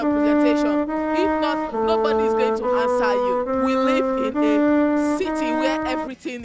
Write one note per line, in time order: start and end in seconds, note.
0.00 0.87 D4
0.87 1.72 D#4
1.72 2.58 A3
2.61 3.45 B3
3.45 4.32 C4
4.33 5.20 D4
5.23 6.08 D#4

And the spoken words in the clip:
of presentation. If not, nobody is going to answer you. We live in a city where everything